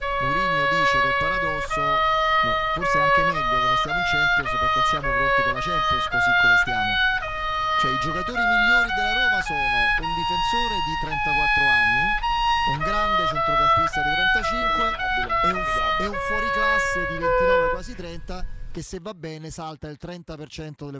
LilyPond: \new Staff \with { instrumentName = "oboe" } { \time 4/4 \tempo 4 = 108 cis''2. dis''4~ | dis''4 cis''4 dis''4 f''4 | dis''4 cis''4 dis''4 f''4 | fis''4 dis''2 f''4 |
fis''4 gis''4 ais''2 | gis''2 ais''4 dis''4 | e''4 fis''4 e''4 fis''8 e''8 | dis''4 cis''2 b'4 | }